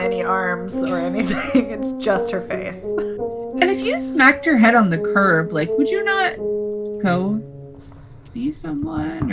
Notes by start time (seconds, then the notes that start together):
0.00 A#3
0.72 C4
1.44 C#4
1.76 C4
2.13 A#3
2.50 F#3
2.82 G#3
3.18 A#3
3.52 C4
4.23 C#4
4.94 G#3
5.65 A3
6.37 G#3
7.06 C#3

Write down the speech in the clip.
any arms or anything. It's just her face. And if you smacked your head on the curb, like, would you not go see someone